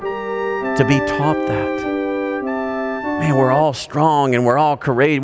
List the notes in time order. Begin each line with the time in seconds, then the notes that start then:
0.00 G3 G4 A#4 A#5
0.60 C4 E5 A5
0.90 D4 D5
1.21 D#4 C5 G5
1.83 D4 B4
2.40 C4 E5 A5
3.03 D4 F#4 D5
3.32 C5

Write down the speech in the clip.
to be taught that? Man, we're all strong and we're all courageous.